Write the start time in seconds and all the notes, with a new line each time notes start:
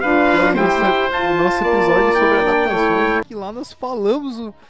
0.00 D4 F4 B4 F5
0.53 E4 G4 C5 G5
1.09 F4 A5
1.62 A#3 D5
2.14 E4 G5
2.42 D4
2.68 A3 E4 C#5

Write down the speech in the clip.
que é o nosso, o nosso episódio sobre adaptações, em que lá nós falamos